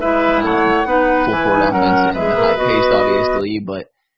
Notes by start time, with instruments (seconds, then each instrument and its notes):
0.00 bassoon G#3, clarinet E4, oboe B4, flute E5
0.41 bassoon A3, oboe C#5, flute F#5
0.85 bassoon B3, clarinet D#4, oboe B4
1.30 bassoon E3, clarinet E4, flute G#5
1.50 clarinet D#4
1.69 bassoon F#3, clarinet C#4, oboe A#4, flute F#5
2.13 bassoon G#3, clarinet G#4, oboe B4, flute E5
2.35 bassoon A#3
2.55 bassoon B3, clarinet F#4, flute D#5